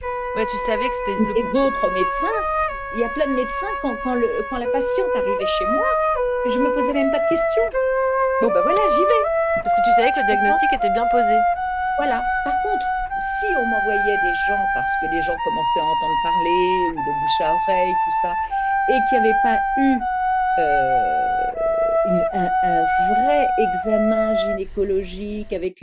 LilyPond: \new Staff \with { instrumentName = "flute" } { \time 4/4 \tempo 4 = 78 b'2 cis''4 dis''8 cis''8~ | cis''2 b'4 dis''4 | b'4 e''4 c''4 d''4 | e''8 f''8 g''4 f''4 fis''4~ |
fis''4 g''2. | ais''2 a''2 | g''2 fis''2 | e''4 fis''2 e''4 | }